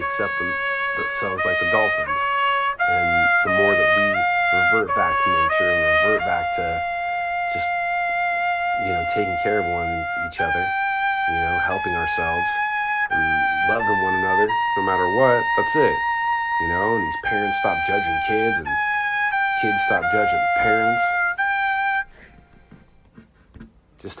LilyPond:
\new Staff \with { instrumentName = "trumpet" } { \time 4/4 \tempo 4 = 87 cis''2 dis''4 cis''4 | f''4 dis''4 f''4 cis''4 | dis''4 f''2.~ | f''2. g''4~ |
g''4 gis''2 g''4 | a''4 ais''2.~ | ais''4 g''2 gis''4 | g''4 f''2 g''4 | }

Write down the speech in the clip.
accept them, themselves like the dolphins. And the more that we revert back to nature and revert back to just, you know, taking care of one each other, you know, helping ourselves and loving one another, no matter what, that's it. You know, and these parents stop judging kids and kids stop judging the parents. Just